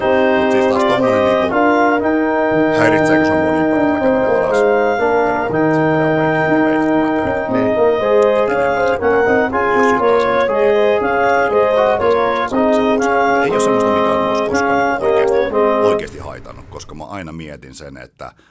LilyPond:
<<
  \new Staff \with { instrumentName = "clarinet" } { \time 4/4 \tempo 4 = 120 c''4. d''8 dis''4 f''4 | g''1~ | g''4 f''2 g''4~ | g''2. dis''4~ |
dis''4 f''4 fis''4 gis''4 | cis''4 dis''4 f''4 dis''4 | cis''4 dis''4 f''4 dis''4~ | dis''4 f''4 dis''8 cis''8 dis''4 | }
  \new Staff \with { instrumentName = "horn" } { \time 4/4 g'2 c''4 ais'4~ | ais'1 | c''2 ais'2~ | ais'2. gis'8 ais'8 |
c''4 cis''8 c''8 ais'4 gis'4 | ais'8 cis''4 c''8 cis''4 c''4 | ais'4 gis'2.~ | gis'2 g'4 gis'4 | }
  \new Staff \with { instrumentName = "trombone" } { \time 4/4 dis'4. f'8 g'4 f'4 | dis'1~ | dis'2 d'4 dis'4~ | dis'1 |
gis'2 cis'8 dis'8 f'4~ | f'4 gis'2~ gis'8 fis'8 | f'4 dis'4 cis'4 c'4~ | c'4 cis'4 ais4 c'4 | }
  \new Staff \with { instrumentName = "tuba" } { \time 4/4 c'2. d'4 | dis'4 dis4 dis'4. d'8 | c'8 ais8 gis4 ais4 dis4~ | dis4 dis'4. cis'8 c'8 ais8 |
gis4 cis'4 ais8 c'8 cis'8 c'8 | ais4 gis4 cis'4 gis4 | ais4 c'4 cis'4 gis4~ | gis4 cis'2 gis4 | }
>>